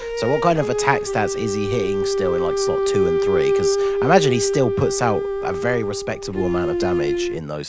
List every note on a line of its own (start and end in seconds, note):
0.00 0.53 A#4
0.56 1.05 G#4
1.05 6.31 G4
6.34 7.38 F4